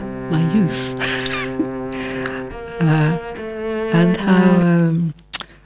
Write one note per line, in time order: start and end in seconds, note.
0.00 2.51 C3
2.51 3.35 A#3
3.37 4.18 A3
4.18 4.60 G3